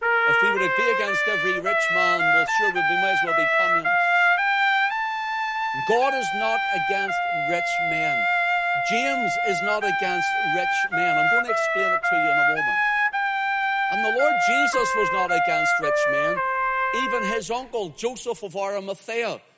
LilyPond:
\new Staff \with { instrumentName = "trumpet" } { \time 4/4 \tempo 4 = 110 ais'4 c''4 d''4 e''4 | f''8 a''8 g''4 e''4 f''4 | g''4 a''2 g''4~ | g''4 f''2.~ |
f''2 g''2 | f''4 e''4 f''4 gis''4 | g''2 f''4 c''4 | f''4 d''4 c''2 | }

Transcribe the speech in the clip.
If we were to be against every rich man, well, sure, we might as well be communists. God is not against rich men. James is not against rich men. I'm going to explain it to you in a moment. And the Lord Jesus was not against rich men. Even his uncle, Joseph of Arimathea,